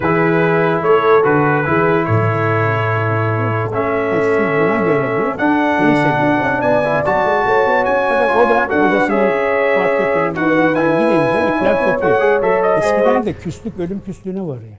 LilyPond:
<<
  \new Staff \with { instrumentName = "trumpet" } { \time 4/4 \tempo 4 = 145 b'2 cis''4 b'4~ | b'4 cis''2.~ | cis''4 e''2.~ | e''4 fis''2. |
gis''4 a''2 gis''4~ | gis''4 fis''4 e''2~ | e''4 fis''4 gis''2~ | gis''4 fis''4 e''8 dis''4. | }
  \new Staff \with { instrumentName = "horn" } { \time 4/4 gis'2 a'2 | gis'4 a'2.~ | a'1~ | a'1 |
d''2 cis''2~ | cis''4 a'8 b'8 cis''2~ | cis''4 b'2. | cis''2. c''4 | }
  \new Staff \with { instrumentName = "trombone" } { \time 4/4 e'2. fis'4 | e'1~ | e'4 cis'2.~ | cis'4 d'2.~ |
d'8 e'8 fis'2. | f'4 fis'4 gis'2~ | gis'4 fis'4 e'2~ | e'4 fis'8 gis'8 a'4 gis'8 fis'8 | }
  \new Staff \with { instrumentName = "tuba" } { \time 4/4 e2 a4 d4 | e4 a,2.~ | a,4 a2.~ | a4 d'4 d4 d'8 cis'8 |
b4 fis8 gis8 a8 b8 cis'4~ | cis'4 d'4 cis'2~ | cis'4 dis'4 e'4. dis'8 | cis'8 b8 a8 gis8 fis4 gis4 | }
>>